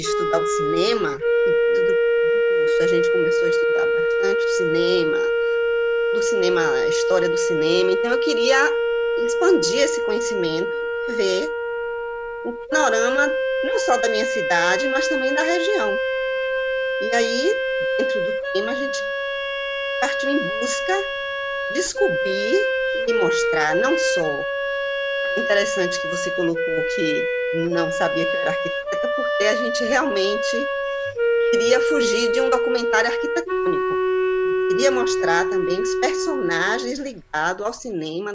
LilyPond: \new Staff \with { instrumentName = "clarinet" } { \time 4/4 \tempo 4 = 52 gis'4 ais'2.~ | ais'1~ | ais'2. c''4~ | c''1 |
cis''2. c''4 | ais'8 c''8 cis''2 b'4 | cis''4 d''4 cis''4 ais'4~ | ais'4 fis'2. | }